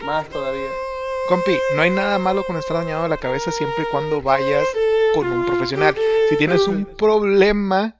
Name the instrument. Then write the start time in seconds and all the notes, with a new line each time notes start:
violin
0.00 A#4
0.31 C5
3.21 A#4
4.27 C5
4.74 A4
5.21 F4
5.75 G4
5.95 A4
6.48 G4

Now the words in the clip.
más todavía. Compi, no hay nada malo con estar dañado de la cabeza siempre y cuando vayas con un profesional. Si tienes un problema